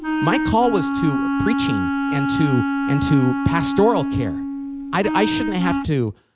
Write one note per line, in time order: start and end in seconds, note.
0.00 0.56 D#4
0.56 5.00 C#4
5.00 5.56 D#4
5.56 5.84 C#4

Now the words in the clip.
my call was to preaching and to and to pastoral care. I, I shouldn't have to